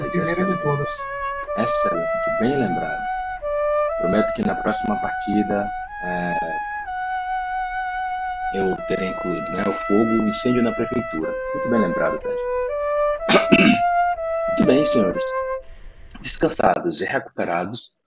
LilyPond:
\new Staff \with { instrumentName = "flute" } { \time 4/4 \tempo 4 = 123 d''2 cis''4 d''4 | e''4 fis''2 d''4 | e''4 fis''2. | gis''2 fis''2~ |
fis''2 e''2~ | e''2. c''4~ | c''4 b'4 d''4 e''4 | f''4 e''4 d''4 c''4 | }